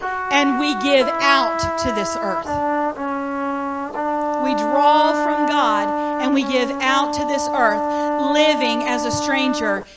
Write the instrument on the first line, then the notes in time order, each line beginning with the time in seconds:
trombone
0.01 F#4
0.99 E4
2.45 D4
2.95 C#4
3.95 D4
6.39 C#4
6.85 D4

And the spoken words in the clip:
and we give out to this earth. We draw from God and we give out to this earth. Living as a stranger